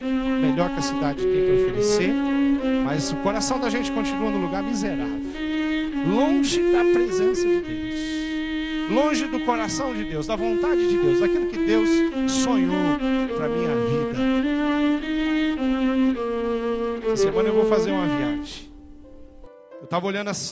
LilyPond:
\new Staff \with { instrumentName = "viola" } { \time 4/4 \tempo 4 = 104 c'4 cis'4 fis4 gis8 cis'8~ | cis'8 c'8 cis'2.~ | cis'4~ cis'16 dis'4 cis'4 f'8.~ | f'16 fis'8 f'8 dis'2~ dis'8.~ |
dis'2 f'2 | e'4 c'4 d'8 c'8 ais4~ | ais8 c'8 d'4 dis'4 c'4 | ais4. a16 g16 a4 d'4 | }